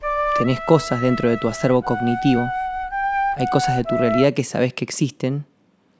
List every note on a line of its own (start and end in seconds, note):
0.02 0.43 D5
0.43 1.78 E5
1.81 2.90 F#5
2.90 3.35 G5
3.36 3.80 F#5
3.84 4.24 E5